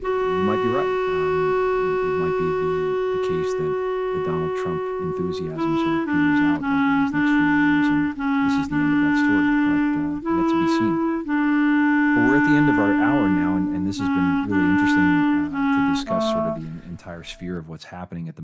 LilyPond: \new Staff \with { instrumentName = "clarinet" } { \time 4/4 \tempo 4 = 116 fis'1~ | fis'1~ | fis'2~ fis'8. e'4 d'16~ | d'8. cis'4 d'2 cis'16~ |
cis'8. d'2. e'16~ | e'4.~ e'16 d'2~ d'16~ | d'2. cis'4 | d'2 cis'4 a4 | }